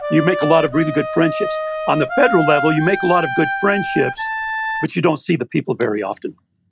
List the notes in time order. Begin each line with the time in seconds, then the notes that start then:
0.00 D5
0.71 D#5
2.08 F5
2.76 G5
4.17 A5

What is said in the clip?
You make a lot of really good friendships. On the federal level, you make a lot of good friendships, but you don't see the people very often.